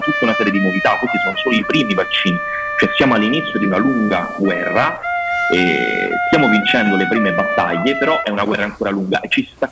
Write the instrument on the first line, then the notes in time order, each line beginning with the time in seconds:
trumpet
0.00 D5
0.53 D#5
1.06 F5
1.34 D#5
1.61 D5
4.43 D#5
5.02 F5
5.54 F#5
6.10 F5
6.61 F#5
7.14 D5
7.70 E5